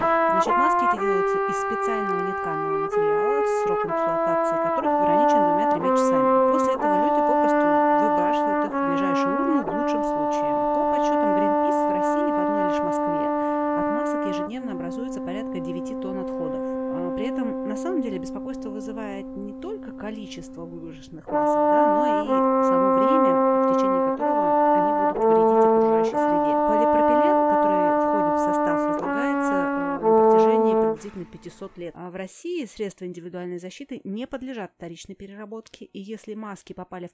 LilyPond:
\new Staff \with { instrumentName = "trombone" } { \time 4/4 \tempo 4 = 62 e'8 f'8 g'2 gis'4 | e'4 d'4 c'4 d'4~ | d'4 cis'4 d'2~ | d'2. c'4~ |
c'1~ | c'2 d'4 c'4~ | c'4 d'4 a4 d'4~ | d'2 cis'4 a4 | }